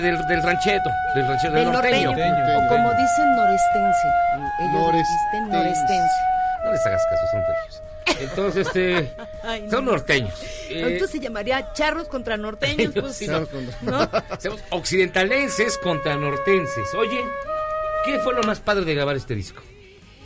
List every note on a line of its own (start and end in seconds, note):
0.00 2.18 F#5
2.18 4.36 F5
4.37 5.46 G#5
5.48 6.56 F#5
6.56 7.64 E5
7.64 15.27 D#5
15.27 17.45 C#5
17.45 18.54 D#5